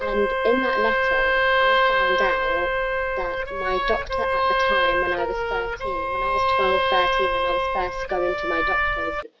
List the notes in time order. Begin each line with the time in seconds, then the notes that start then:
0.00 C5
3.46 C#5
4.09 C5
5.18 A#4
5.80 C5
8.08 D5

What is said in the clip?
And in that letter, I found out that my doctor at the time when I was 13, when I was 12, 13 and I was first going to my doctors